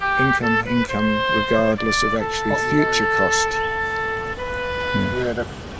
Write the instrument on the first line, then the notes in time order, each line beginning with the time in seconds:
oboe
0.00 G4
0.41 A4
0.65 B4
0.88 C5
1.77 D5
2.19 A4
4.37 B4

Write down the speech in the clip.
income, income, regardless of actually Bottom future line. cost. Yeah,